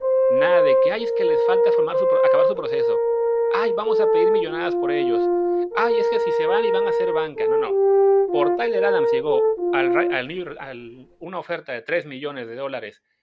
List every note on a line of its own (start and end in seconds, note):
0.00 0.96 C5
0.97 1.90 A#4
1.90 2.54 C5
2.55 3.82 A#4
3.82 4.46 A4
4.47 5.71 F4
5.71 7.30 A#4
7.35 7.65 A4
7.65 8.27 G4
8.27 8.59 F4
8.61 9.24 A#4
9.26 9.57 A4
9.57 10.20 F4